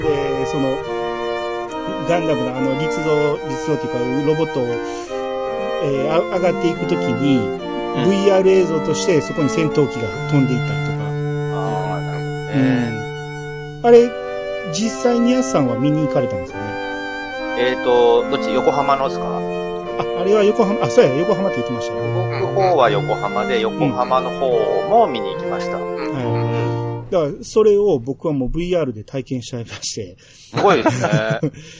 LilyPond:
<<
  \new Staff \with { instrumentName = "violin" } { \time 4/4 \tempo 4 = 71 dis''4 d''4 dis''4 f''4 | g''2 dis''4 f''4~ | f''4 d''4 e''4. f''8~ | f''4 fis''2.~ |
fis''8 d''4 e''4 c''4 g''8~ | g''4. f''4 dis''4 d''8~ | d''2. f''4 | dis''4 d''8 c''4. ais'4 | }
  \new Staff \with { instrumentName = "horn" } { \time 4/4 ais'2~ ais'8 a'8 ais'4~ | ais'2 c''4. ais'8 | a'8 g'8 f'4 ais'4 a'4~ | a'1~ |
a'8 g'2.~ g'8~ | g'8 c''2 a'4 ais'8~ | ais'1~ | ais'8 a'8 ais'4. a'8 f'4 | }
  \new Staff \with { instrumentName = "saxophone" } { \time 4/4 g'4 f'4 dis'4 d'4 | dis'4. f'8 g'4 f'4 | c'4 d'2 cis'4 | d'1~ |
d'4. c'2 d'8~ | d'8 dis'4 c'4 f'4.~ | f'2.~ f'8 ais8 | dis'8 f'8 g'4 f'8. dis'16 d'4 | }
  \new Staff \with { instrumentName = "double bass" } { \time 4/4 dis4 ais4 c'4 ais4 | dis'4. d'8 c'8 ais8 a8 g8 | f4 ais4 g4 a4 | d1~ |
d8 b4 c'2 b8~ | b8 c'4 a4 f4 ais8~ | ais2 ais,8 c8 d8 g8~ | g8 f8 dis4 f4 ais,4 | }
>>